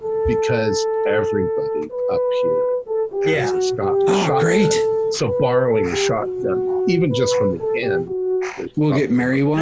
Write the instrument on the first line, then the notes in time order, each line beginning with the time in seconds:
horn
0.00 A4
1.89 B4
2.86 A4
3.11 G4
3.34 F#4
3.78 G4
4.24 A4
5.21 B4
5.66 A4
5.92 G4
6.20 F#4
7.09 B4
7.59 A4
7.82 G4
8.06 F#4